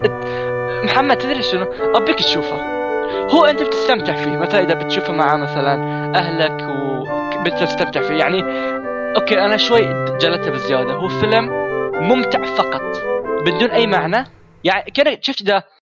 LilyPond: <<
  \new Staff \with { instrumentName = "trumpet" } { \time 4/4 \tempo 4 = 136 d''1 | e''4 fis''2 e''4~ | e''4 fis''2.~ | fis''1 |
a''4 g''4 f''4 e''4 | d''4 e''2 d''4~ | d''4 c''4 d''4 f''4 | e''4 d''4 c''4 b'4 | }
  \new Staff \with { instrumentName = "horn" } { \time 4/4 fis'1 | a'2 b'2 | a'1~ | a'1 |
d''2 b'4 c''4 | d''4. c''16 b'16 c''4. a'8 | b'4 g'2.~ | g'4 a'8 b'8 e'8 fis'8 gis'4 | }
  \new Staff \with { instrumentName = "trombone" } { \time 4/4 b1 | cis'4 d'2. | cis'4 d'2.~ | d'1 |
f'4 d'4 g'2~ | g'1~ | g'8 f'8 e'4 d'8 c'8 d'8 b8 | c'4. b8 c'8 d'8 e'4 | }
  \new Staff \with { instrumentName = "tuba" } { \time 4/4 b,2. b4 | a4 d'8 cis'8 b8 a8 g4 | a4 d2.~ | d1 |
d'4 b4 g4 c'4 | b4 c'4 c4 g4~ | g4 c4 b8 a8 b8 g8 | c'4 fis8 gis8 a4 e4 | }
>>